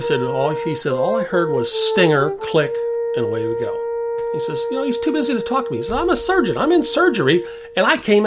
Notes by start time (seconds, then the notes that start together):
0.00 A#4
0.87 C5
1.30 A#4
1.71 A4
2.16 G4
2.38 A4
2.58 A#4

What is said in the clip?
said, all he said, all I heard was stinger, click, and away we go. He says, you know, he's too busy to talk to me. He says, I'm a surgeon. I'm in surgery, and I came